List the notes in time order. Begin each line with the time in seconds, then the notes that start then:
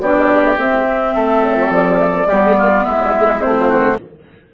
0.00 B3 D4 G4 D5
0.56 C4 E5
1.14 A3 A4
1.69 F3 D5
2.27 G3 B3 G4
2.57 F4
2.83 G#3 E4 E5
3.39 A3 C4 C5
3.68 F#4